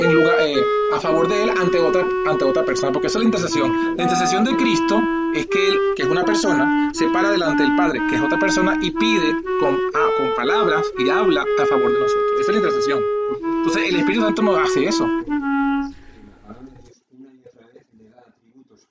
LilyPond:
\new Staff \with { instrumentName = "clarinet" } { \time 4/4 \tempo 4 = 121 ais'4 gis'4 fis'2~ | fis'2. e'4 | b4 e'2 g'4 | fis'8 e'8 d'4 e'4 d'4 |
dis'2 e'4 fis'4 | a'4 gis'4 fis'4 gis'4~ | gis'2. e'4 | d'8 e'8 fis'4 e'8. d'16 cis'4 | }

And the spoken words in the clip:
en lugar, eh, a favor de él ante otra, ante otra persona, porque eso es la intercesión. La intercesión de Cristo es que él, que es una persona, se para delante del Padre, que es otra persona, y pide con, ah, con palabras y habla a favor de nosotros. Esa es la intercesión. ¿Por qué, Entonces el Espíritu Santo no hace eso. por qué crees que la palabra de Dios una y otra vez le da atributos